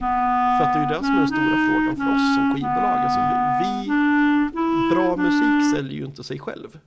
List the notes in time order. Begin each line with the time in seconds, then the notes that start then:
0.00 B3
0.99 C#4
1.29 D#4
1.95 C#4
2.59 B3
3.85 D4
4.53 E4
5.14 D4